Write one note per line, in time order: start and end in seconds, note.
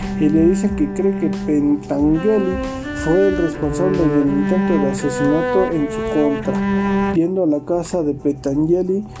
0.00 2.14 G3
2.14 2.83 C4
2.83 3.55 D4
3.57 4.27 D3
4.27 4.98 G3
5.01 5.71 B3
5.71 6.43 A3
6.44 7.16 G3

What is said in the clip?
y le dice que cree que Pentangeli fue el responsable del intento de asesinato en su contra. Yendo a la casa de Petangeli,